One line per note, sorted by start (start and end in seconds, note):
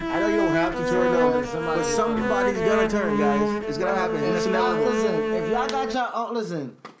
0.00 0.72 E4
0.73 1.44 B3
1.44 2.16 A#3
2.20 2.55 B3
2.55 2.89 A3
2.89 3.61 G#3
3.61 5.95 A3